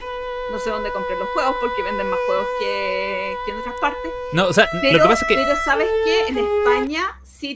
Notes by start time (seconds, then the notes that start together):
0.00 B4
4.59 E5
5.73 A4
6.34 G#4